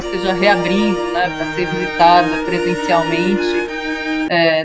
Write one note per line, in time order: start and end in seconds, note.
0.00 1.24 A#3
0.00 1.21 F4
0.00 1.21 D5
0.00 1.23 A#5
1.21 1.84 D#3
1.21 2.44 D#4
1.21 4.27 A#4
1.21 2.15 G5
1.84 2.43 D#4
2.16 2.44 G#5
2.43 3.65 D4
2.43 2.75 F4
2.43 3.36 A#5
2.75 3.06 D#4
3.06 3.68 F4
3.37 3.67 G#5
3.66 4.28 D#4
3.66 4.28 G5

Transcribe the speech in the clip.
esteja reabrindo né, para ser visitada presencialmente é,